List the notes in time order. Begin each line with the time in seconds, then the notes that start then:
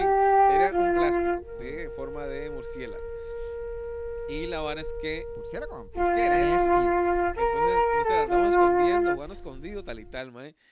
0.00 G4
0.70 F4
1.38 A#4
5.95 F4
7.36 A#4
8.04 A4
8.28 F4